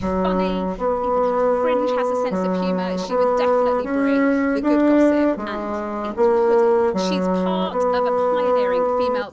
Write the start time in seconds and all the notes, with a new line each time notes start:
0.01 F#3
0.77 B3
2.30 F#3
3.08 B3
3.83 C#4
4.62 D4
5.36 G#3
6.16 A#3
6.93 F#3
7.71 B3